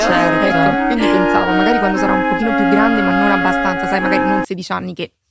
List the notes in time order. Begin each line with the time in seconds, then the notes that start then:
0.00 C4 D#4 G#4 D#5
0.48 C#4 F5
0.70 D#4 F#5
0.97 D4 F4 A#4 G#5
1.44 D#4 F#5
1.93 C4 G#4 G#5
2.41 C#4 F5
2.89 C#3
3.39 C#4
3.73 F#5
3.97 C4 D#4 G#5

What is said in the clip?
Certo. Ecco, quindi pensavo, magari quando sarà un pochino più grande, ma non abbastanza, sai, magari non 16 anni che